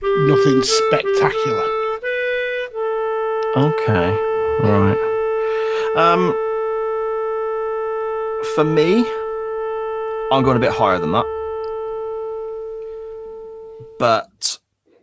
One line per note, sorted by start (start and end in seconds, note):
0.02 0.67 G4
0.67 1.01 A4
1.03 1.31 G4
1.31 1.99 A4
2.01 2.69 B4
2.70 14.16 A4